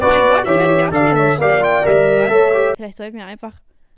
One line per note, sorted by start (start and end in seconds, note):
0.00 0.45 B3
0.00 0.47 F#4
0.00 0.44 B4
0.00 0.44 D5
0.44 0.90 E3
0.44 0.91 G4
0.44 0.91 C#5
0.44 0.90 E5
0.90 1.37 D3
0.90 1.37 A4
0.90 1.16 D5
0.90 1.14 F5
1.14 1.39 C#5
1.14 1.37 E5
1.37 1.84 A#3
1.37 1.60 G4
1.37 2.31 D5
1.37 1.63 F5
1.60 1.82 F4
1.60 1.86 G5
1.82 2.30 G3
1.82 2.28 A#4
1.82 2.75 E5
2.29 2.75 A3
2.29 2.52 A4
2.29 2.75 C#5
2.53 2.75 G4